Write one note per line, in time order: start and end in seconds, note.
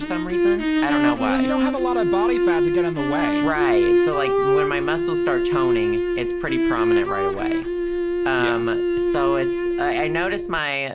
0.00 0.29 D#4
0.30 0.59 F4
0.59 0.86 D#4
0.86 1.16 D4
1.16 1.75 C4
1.77 2.95 F4
2.95 3.54 D4
3.55 4.11 F4
4.11 4.70 G4
4.70 6.46 F4
6.47 6.76 E4
6.76 7.04 F4
7.04 7.34 G4
7.39 7.63 E4
7.63 10.57 F4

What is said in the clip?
some reason. I don't know why. Well, you don't have a lot of body fat to get in the way. Right. So like when my muscles start toning, it's pretty prominent right away. Um so it's I, I notice my